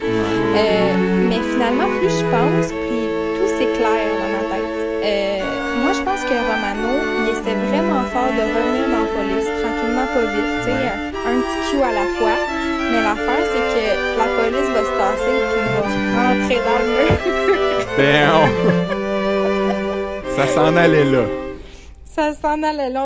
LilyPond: <<
  \new Staff \with { instrumentName = "violin" } { \time 4/4 \tempo 4 = 89 a'2 b'2 | cis''1 | fis''4 g''4 fis''4 e''4~ | e''2 f''2~ |
f''8 ais''4 a''4. g''8 f''8~ | f''8 g''8 f''8 e''4 f''4 g''8~ | g''8 f''4 e''4 fis''8 g''8 d''8~ | d''2 c''2 | }
  \new Staff \with { instrumentName = "violin" } { \time 4/4 e'4 fis'4 e'8 fis'8 gis'4 | a'1 | cis''4 b'4 fis'4 b'4 | a'1~ |
a'8 g'4 c''8 d''8 e''4 d''8~ | d''4. c''2 b'8~ | b'8 c''8 d''8 e''8 d''8 c''4. | b'2 g'2 | }
  \new Staff \with { instrumentName = "viola" } { \time 4/4 cis'2 b4 e'4~ | e'1 | cis'4 d'2. | cis'8 d'8 e'8 cis'8 d'2~ |
d'8 g'4 f'4 e'4 a'8~ | a'8 g'2 a'4 d'8~ | d'8 a'4 g'4 a'4. | g'2 dis'2 | }
  \new Staff \with { instrumentName = "cello" } { \time 4/4 a8 gis8 fis4 gis4 e4 | a1 | ais4 b4 a4 g4 | a8 b8 cis'8 a8 d'2~ |
d'8 e'4 f'4 cis'4 d'8 | c'8 b4 c'8 b8 a4 g8~ | g8 a8 b8 c'8 b8 a8 g8 f8 | g2 c2 | }
>>